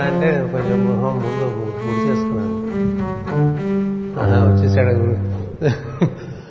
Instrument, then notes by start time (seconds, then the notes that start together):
double bass
0.00 F3
0.62 G3
1.22 G#3
1.80 A3
2.70 G3
2.99 F#3
3.30 D3
3.57 G3
4.21 G2